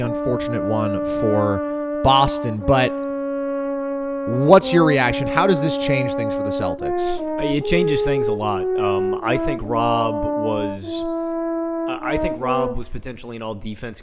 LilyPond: \new Staff \with { instrumentName = "horn" } { \time 4/4 \tempo 4 = 150 d'1~ | d'2~ d'8 cis'4.~ | cis'2.~ cis'8 c'8~ | c'8 cis'2.~ cis'8~ |
cis'4 f'4 dis'4 gis'4~ | gis'4 fis'2 e'4 | d'2. e'4~ | e'2 dis'4 b4 | }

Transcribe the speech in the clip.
unfortunate one for Boston. But what's your reaction? How does this change things for the Celtics? It changes things a lot. Um, I think Rob was. I think Rob was potentially an all defense